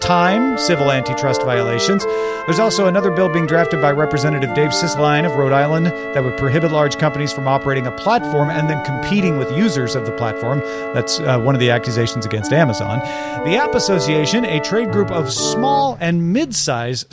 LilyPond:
<<
  \new Staff \with { instrumentName = "trumpet" } { \time 4/4 \tempo 4 = 121 f''2. e''4 | c''2 d''4 e''4 | f''2 e''2~ | e''1~ |
e''8 fis''2 e''4.~ | e''1~ | e''4 fis''2. | e''2. d''4 | }
  \new Staff \with { instrumentName = "horn" } { \time 4/4 c''4 d''4. c''8 ais'4 | a'2 ais'2 | a'1~ | a'1~ |
a'1~ | a'1~ | a'2. b'4~ | b'4 a'4. g'8 fis'4 | }
  \new Staff \with { instrumentName = "trombone" } { \time 4/4 a'2 d'4 g'4 | e'4 f'2 g'4 | cis'4 d'2 cis'4~ | cis'1~ |
cis'8 d'2 cis'4.~ | cis'1~ | cis'4 d'2.~ | d'2 cis'4 a4 | }
  \new Staff \with { instrumentName = "tuba" } { \time 4/4 f'8 e'8 d'8 c'8 ais8 a8 g4 | a4 f4 ais4 a8 g8 | a8 g8 f8 g8 a2~ | a1~ |
a8 d8 e16 d16 fis8 d8 a4.~ | a1~ | a4 d'4 cis'4 b8 a8 | g4 a4 a,4 d4 | }
>>